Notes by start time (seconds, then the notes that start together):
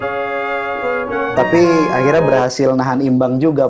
0.00 C#4 G#4 C#5 F5
0.81 B3
1.08 A#3 C#4 F#5
1.35 F#3 D#4 A#5
1.60 F3 F4 G#5
1.87 F#3
2.17 G#3 D#4 C5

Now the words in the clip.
Hmm. Tapi akhirnya berhasil nahan imbang juga.